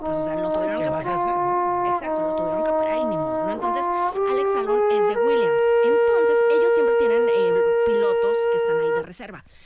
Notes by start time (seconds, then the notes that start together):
0.00 D#4
1.03 F4
2.02 D#4
3.61 F4
4.14 G4
4.66 G#4
5.15 A#4